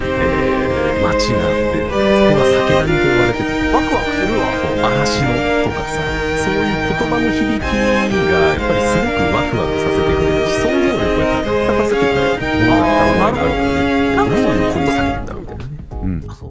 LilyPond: <<
  \new Staff \with { instrumentName = "violin" } { \time 4/4 \tempo 4 = 126 c''1 | d''4 dis''4 f''4 g''4~ | g''2 f''2 | g''1 |
gis''4 g''4 f''2 | dis''1~ | dis''4 f''4 g''4 gis''4 | f''2 dis''4 f''4 | }
  \new Staff \with { instrumentName = "violin" } { \time 4/4 g'2 c''2 | b'4 c''4 ais'2~ | ais'4 c''2 ais'4~ | ais'1 |
c''4 g'4 c''4 ais'4~ | ais'2. gis'8 ais'8 | c''4 cis''8 c''8 ais'4 c''4 | gis'1 | }
  \new Staff \with { instrumentName = "viola" } { \time 4/4 dis'1 | g'2 f'4 dis'4~ | dis'2. d'4 | dis'1~ |
dis'2. d'4 | g'2~ g'8 f'8 dis'4 | gis'2 dis'2 | cis'2 dis'4 cis'4 | }
  \new Staff \with { instrumentName = "cello" } { \time 4/4 c'4. ais8 gis2 | g4 c'4 d'4 dis'4~ | dis'8 d'8 c'8 ais8 gis4 ais4 | dis2. dis'4 |
c'4 ais4 gis4 ais4 | dis2 dis'8 cis'8 c'4 | gis4 cis'4 dis'4 gis4 | cis'2 c'4 cis'4 | }
>>